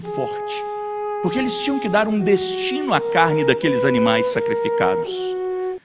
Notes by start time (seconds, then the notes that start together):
0.02 G#4
2.18 F#4
2.91 A#4
3.61 B4
4.33 A#4
5.05 F#4